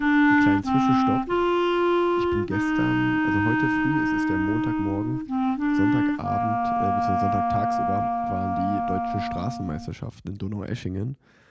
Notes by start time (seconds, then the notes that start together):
0.00 D4
0.63 C4
1.26 F4
2.47 D#4
5.26 C4
5.56 D4
6.21 A#3